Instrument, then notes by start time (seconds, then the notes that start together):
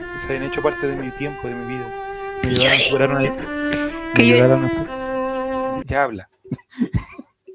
cello
0.00 F4
0.99 G4
2.89 C4
3.44 D4
3.89 E4
4.87 C4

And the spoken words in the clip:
Se hayan hecho parte de mi tiempo, de mi vida. Me ayudaron a superar una... Me ayudaron a... Ya habla.